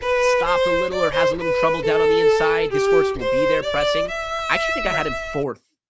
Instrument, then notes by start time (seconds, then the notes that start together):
violin
0.01 B4
0.45 C5
0.92 D5
1.12 C5
1.40 B4
1.82 A4
2.70 G4
3.20 C5
3.62 D5
4.08 E5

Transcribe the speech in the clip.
stopped a little or has a little trouble down on the inside, this horse will be there pressing. I actually think I had him fourth